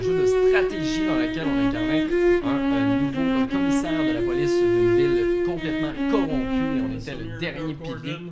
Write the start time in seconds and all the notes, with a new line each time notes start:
0.00 F#4
0.69 D#4
1.42 C#4
1.73 D#4
2.09 F4
2.42 C#4
3.14 C4
3.49 C#4
3.83 D#4
4.17 F4
5.57 D#4
5.96 C#4
6.28 C4